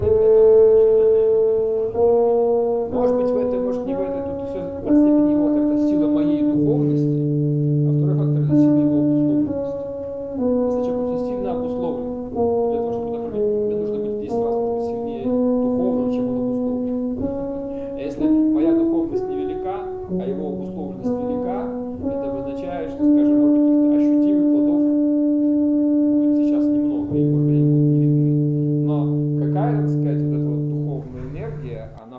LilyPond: \new Staff \with { instrumentName = "tuba" } { \time 4/4 \tempo 4 = 62 a2 ais4 b4 | cis'4 d'4.~ d'16 d4~ d16~ | d8. d'4 cis'4 b4~ b16~ | b8. ais4 gis4 ais4 b16~ |
b4.~ b16 cis'4 dis'8 e'8 fis'16~ | fis'8. fis4 b4 cis'4 d'16~ | d'1 | d1 | }